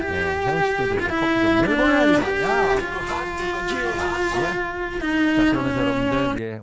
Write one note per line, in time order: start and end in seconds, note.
0.00 0.97 G4
0.99 1.09 F4
1.09 1.65 E4
1.66 2.21 D4
2.22 2.78 G4
2.79 5.01 F4
5.01 5.54 D#4
5.54 6.38 C#4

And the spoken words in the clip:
예, 혜훈 씨도 저희가 커피 선물 보내드립니다. 예. 자, 그러면서 여러분들, 예,